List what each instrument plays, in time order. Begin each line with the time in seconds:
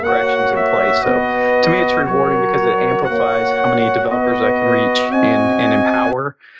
0.00 tuba A#3, horn C#5, trumpet F#5
0.06 trombone F#4
0.56 trumpet E5
1.02 tuba B3, horn B4, trumpet D#5
2.06 tuba F#3, horn A#4, trumpet C#5
3.04 tuba A#3, horn C#5, trumpet F#5
4.10 tuba B3, horn B4, trumpet D#5
5.10 tuba C4, horn D#5, trumpet G#5